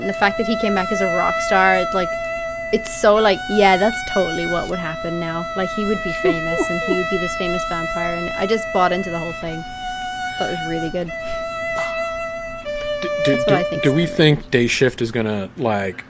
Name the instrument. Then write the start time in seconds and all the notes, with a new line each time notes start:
violin
0.00 E5
3.14 F#5
4.72 E5
9.46 F#5
11.07 E5
12.64 D5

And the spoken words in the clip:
And the fact that he came back as a rock star, it, like, it's so like, yeah, that's totally what would happen now. Like he would be famous, and he would be this famous vampire, and I just bought into the whole thing. Thought it was really good. Do, do, do, I think do we think Day Shift is gonna like?